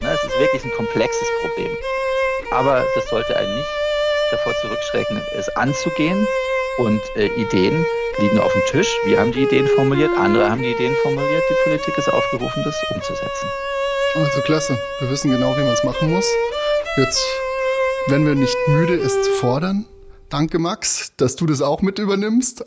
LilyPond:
\new Staff \with { instrumentName = "violin" } { \time 4/4 \tempo 4 = 98 d''8 c''8 ais'2 c''4 | ais'8 c''8 d''2.~ | d''4~ d''16 c''2~ c''8 ais'16~ | ais'4~ ais'16 c''4 ais'4 gis'8.~ |
gis'16 f'4 ais'4 c''4 cis''8.~ | cis''16 dis''4 cis''2~ cis''8.~ | cis''4 d''4 c''16 ais'8. d''8 e''8 | c''2 b'4 g'4 | }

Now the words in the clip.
Ne? Es ist wirklich ein komplexes Problem. Aber das sollte einen nicht davor zurückschrecken, es anzugehen und äh, Ideen liegen auf dem Tisch. Wir haben die Ideen formuliert, andere haben die Ideen formuliert. Die Politik ist aufgerufen, das umzusetzen. Also klasse. Wir wissen genau, wie man es machen muss. Jetzt werden wir nicht müde, es zu fordern. Danke, Max, dass du das auch mit übernimmst.